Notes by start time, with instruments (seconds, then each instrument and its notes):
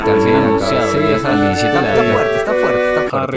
0.00 tuba A3, cello C#4, clarinet E4, flute A4
0.60 tuba C#4, cello E4, clarinet A4, flute E5
1.23 cello D4, tuba D4, flute F#5
1.54 cello A4, clarinet D5
1.83 tuba A3, clarinet C#5, flute E5
2.16 cello G4
2.45 tuba B3, cello F#4, clarinet B4, flute D5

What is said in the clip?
Acá. anunciado, Sí, o sea, el 17 está, de está fuerte, está fuerte, está fuerte.